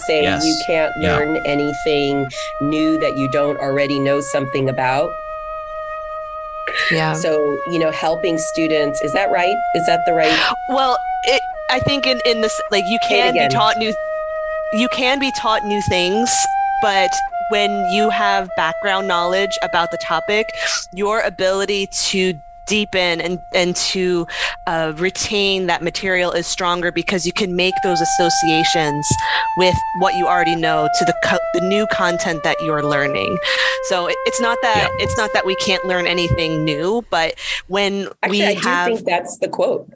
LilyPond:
\new Staff \with { instrumentName = "flute" } { \time 4/4 \tempo 4 = 52 f''2 dis''4 cis''4 | dis''2 cis''4 dis''4 | f''4 fis''4 dis''4 f''4 | dis''4 gis''4 g''4 f''4 |
e''2 f''2~ | f''1 | g''4 a''4 g''8 f''8 e''4 | d''4 c''2. | }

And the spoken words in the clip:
say yes. you can't learn yep. anything new that you don't already know something about? Yeah. So, you know, helping students, is that right? Is that the right? Well, it, I think in, in this, like you can be taught new, you can be taught new things, but when you have background knowledge about the topic, your ability to deepen and and to uh, retain that material is stronger because you can make those associations with what you already know to the co- the new content that you're learning. So it, it's not that yeah. it's not that we can't learn anything new, but when Actually, we I have, do think that's the quote.